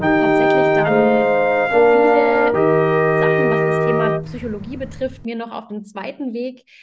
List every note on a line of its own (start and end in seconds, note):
0.00 0.85 D#3
0.00 1.69 D#4
0.00 0.87 G4
0.00 0.84 G5
0.84 1.69 G#3
0.84 1.71 C5
0.84 2.53 F5
1.70 2.52 A#3
1.70 2.53 D4
1.70 4.25 A#4
2.52 4.21 D#3
2.52 4.22 G4
2.52 4.23 D#5